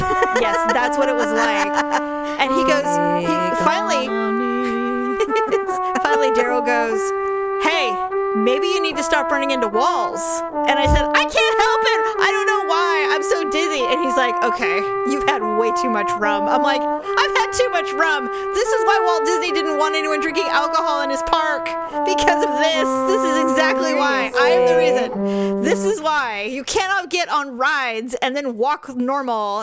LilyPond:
\new Staff \with { instrumentName = "trombone" } { \time 4/4 \tempo 4 = 74 fis'8 e'8 d'2 c'8 d'8 | e'4 g'4. a'16 g'16 fis'8 a'8 | d'8 g'4 fis'8 g'4 e'4 | f'8 e'8 d'4 a'4 g'4~ |
g'4 f'4 g'4 f'4 | d'4 g'2 a'4 | g'4 e'2 d'4 | c'2 b4 g4 | }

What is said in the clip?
That's- yes, that's what it was like. And he goes, he finally, finally, Daryl goes, "Hey, maybe you need to stop running into walls." And I said, "I can't help it. I I don't know why. I'm so dizzy. And he's like, okay, you've had way too much rum. I'm like, I've had too much rum. This is why Walt Disney didn't want anyone drinking alcohol in his park because of this. This is exactly why. I am the reason. This is why. You cannot get on rides and then walk normal.